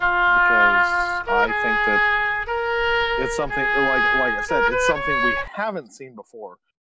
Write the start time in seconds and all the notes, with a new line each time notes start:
0.00 F4
1.26 A#4
1.47 G#4
2.46 A#4
3.49 G#4
4.48 A#4
4.71 B4
4.94 C#5